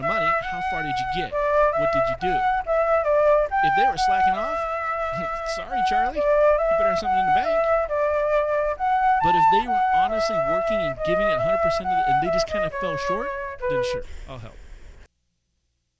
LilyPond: \new Staff \with { instrumentName = "flute" } { \time 4/4 \tempo 4 = 137 e''4 fis''2 d''4 | e''4 fis''4 e''4 d''4 | g''4 fis''4 e''2~ | e''4 fis''4 d''4 e''4 |
fis''4 e''4 d''2 | fis''4 a''4 fis''4 e''4~ | e''4 dis''4 e''4 fis''4 | e''8 dis''8 cis''2 b'4 | }